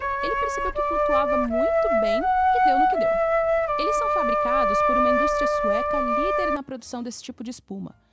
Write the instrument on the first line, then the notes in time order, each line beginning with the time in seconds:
flute
0.00 C#5
0.74 D5
1.49 E5
2.21 F#5
2.93 E5
3.67 D5